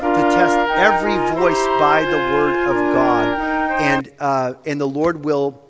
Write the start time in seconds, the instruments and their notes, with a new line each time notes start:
0.00 bassoon D4, clarinet F4, oboe A#4, flute F5
0.67 clarinet D#4, bassoon D#4, flute G5
1.02 clarinet F4, flute G#5
1.33 bassoon E4, clarinet G4, oboe C5, flute A#5
1.99 clarinet F4, bassoon F4, flute G#5
2.68 bassoon D4, oboe A#4
3.33 clarinet D#4, bassoon D#4, flute G5
3.68 oboe C5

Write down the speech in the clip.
to test every voice by the word of God. And, uh, and the Lord will